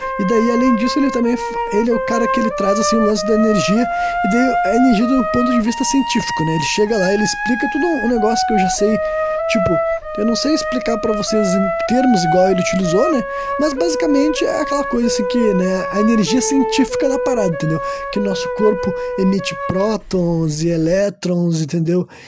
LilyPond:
\new Staff \with { instrumentName = "flute" } { \time 4/4 \tempo 4 = 96 c''2 ais'4 c''4 | d''4 dis''4 f''2 | dis''4 ais''2 gis''4~ | gis''4 fis''4 dis''4 e''4 |
dis''2 e''4 fis''4 | e''8 dis''8 cis''4 b'4 cis''4 | b'4 cis''4 a'4 b'4 | cis''4 b'2 cis''4 | }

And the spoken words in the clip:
E daí, além disso, ele também ele é o cara que ele traz assim o lance da energia, e daí a energia do ponto de vista científico, né? Ele chega lá, ele explica tudo um negócio que eu já sei, tipo, eu não sei explicar para vocês em termos igual ele utilizou, né? Mas basicamente é aquela coisa assim que, né, a energia científica da parada, entendeu? Que nosso corpo emite prótons e elétrons, entendeu?